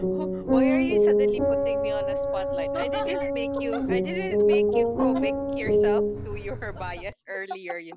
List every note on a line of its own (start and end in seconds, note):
0.00 0.45 F#3
0.47 0.89 C4
0.89 1.34 G#3
1.38 3.86 C#4
3.88 4.30 F#3
4.30 4.72 G#3
4.72 4.95 A#3
4.97 5.19 C4
5.19 5.65 C#4
5.66 6.11 G#3